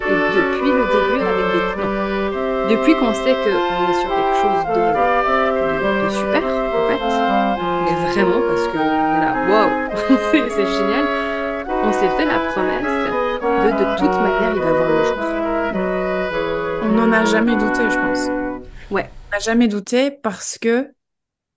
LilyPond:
<<
  \new Staff \with { instrumentName = "flute" } { \time 4/4 \tempo 4 = 103 d''1 | e''2 a''4 g''4 | f''4 e''4 d''4 e''4 | f''4 gis''4 cis''4 g''4 |
gis''4 dis''4 e''2 | fis''4 gis''2 fis''8 e''8 | fis''8 e''8 dis''4 e''4 dis''4 | cis''2 b'2 | }
  \new Staff \with { instrumentName = "oboe" } { \time 4/4 a'4 b'4 c''4 b'4 | c''1~ | c''8 d''4 c''4 b'8 c''4~ | c''2 ais'2 |
gis'4 c''4 cis''2 | b'2 e''8 dis''8 cis''8 b'8 | ais'4 b'4. ais'8 b'4~ | b'4 ais'4 fis'2 | }
  \new Staff \with { instrumentName = "clarinet" } { \time 4/4 fis'4. g'8 a'4 g'4~ | g'2 f'4 g'4 | a'8 g'2.~ g'8 | c'4 f'2 dis'4~ |
dis'4 gis'2. | fis'4 e'8 fis'8 gis'4 cis'4 | fis'2 e'4 fis'4 | gis'4 fis'8 e'8 d'2 | }
  \new Staff \with { instrumentName = "bassoon" } { \time 4/4 d'8 cis'8 b4 fis4 g4 | c'2 f'4 e'4 | a8 b8 c'4 g4 c'8 ais8 | a8 g8 f4 ais4 dis'4 |
c'4 gis4 cis'2 | dis'4 e'8 dis'8 cis'8 b8 ais8 gis8 | fis4 b8 ais8 gis4 fis4 | e4 fis4 b,2 | }
>>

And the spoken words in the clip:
Et depuis le début avec Betty, non, depuis qu'on sait qu'on est sur quelque chose de, de, de, super, en fait, mais vraiment, parce qu'on est là, waouh, c'est génial, on s'est fait la promesse de de toute manière, il va voir le jour. On n'en a jamais douté, je pense. Ouais. On n'a jamais douté parce que